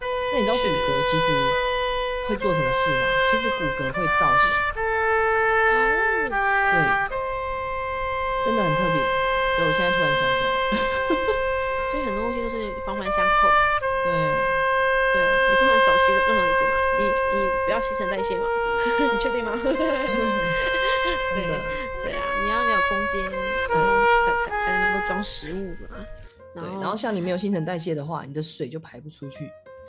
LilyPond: \new Staff \with { instrumentName = "oboe" } { \time 4/4 \tempo 4 = 76 b'2. c''4~ | c''4 d''4 a'2 | g'4 c''2.~ | c''1~ |
c''8 d''4 c''2~ c''8~ | c''2. ais'4~ | ais'4 c''2. | cis''4. c''8 ais'4 gis'4 | }